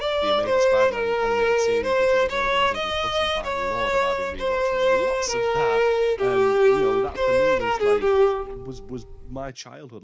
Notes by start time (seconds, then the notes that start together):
0.00 D5
0.46 C5
0.91 A#4
1.83 C5
2.29 C#5
2.74 D#5
3.43 C#5
4.38 C5
5.27 A#4
6.18 G4
7.15 C5
7.59 A#4
7.79 G#4
8.00 G4